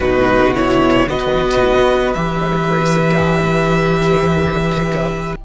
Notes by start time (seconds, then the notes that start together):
0.00 B2 D#4 F#4 B4
0.54 E4 C#5
1.07 B3 F#4 B4 D#5
2.13 E3 G4 E5